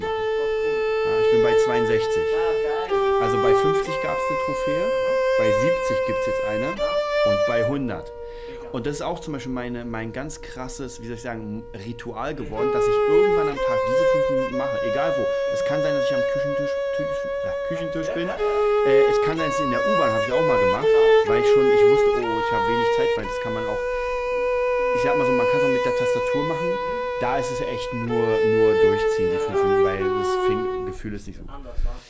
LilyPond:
\new Staff \with { instrumentName = "violin" } { \time 4/4 \tempo 4 = 62 a'2. g'4 | c''2. d''4 | ais'1~ | ais'4 gis'4 c''4 cis''4~ |
cis''2. gis'4 | cis''4 b'8 a'8 gis'4 ais'4 | b'1~ | b'4 a'4. g'8 fis'4 | }